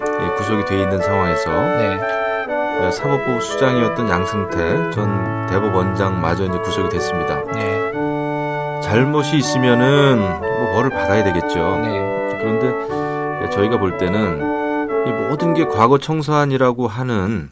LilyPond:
<<
  \new Staff \with { instrumentName = "trumpet" } { \time 4/4 \tempo 4 = 121 d''2 e''4 fis''4 | g''4 fis''4 e''4 d''4 | cis''4 b'4 a'2~ | a'4 cis''4 d''4 e''4 |
fis''2~ fis''8 g''8 a''4 | ais''8 b''8 a''4 g''4 fis''4 | e''2 d''2 | e''4 fis''4 e''4 d''4 | }
  \new Staff \with { instrumentName = "horn" } { \time 4/4 a'4 b'8 d''4 cis''8 d''4 | e''4 d''8 cis''8 b'8 a'8 b'4 | a'4 gis'4 e'2~ | e'4 a'2.~ |
a'2. d''4~ | d''4 cis''4 d''4 a'4 | b'4 a'2 b'4 | a'2~ a'8 g'8 fis'4 | }
  \new Staff \with { instrumentName = "trombone" } { \time 4/4 fis'2 a'2~ | a'4 d'4 e'2~ | e'2 cis'2~ | cis'4 e'4 fis'4 cis'4 |
d'2. fis'4 | g'8 fis'8 e'4 d'2~ | d'4 cis'4 fis'2 | e'4 d'4 cis'4 d'8 fis'8 | }
  \new Staff \with { instrumentName = "tuba" } { \time 4/4 d'8 cis'8 b4 a4 d'4 | cis'4 b8 a8 gis8 fis8 gis8 e8 | a4 e4 a,2~ | a,4 a8 gis8 fis4 a4 |
d2. d'4 | g4 a4 b8 cis'8 d'4 | g4 a4 d4 b4 | cis'4 d'4 a4 b8 a8 | }
>>